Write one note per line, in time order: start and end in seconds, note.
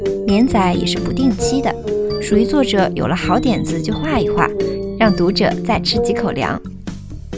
0.00 0.45 G3
0.47 1.38 F3
1.38 1.82 A#3
1.82 2.28 G#3
2.29 2.74 G3
2.74 3.18 F3
3.18 4.09 D#3
4.10 4.54 G#3
4.54 4.99 G3
4.99 5.90 F3
5.92 6.37 A#3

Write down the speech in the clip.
连载也是不定期的，属于作者有了好点子就画一画，让读者再吃几口粮。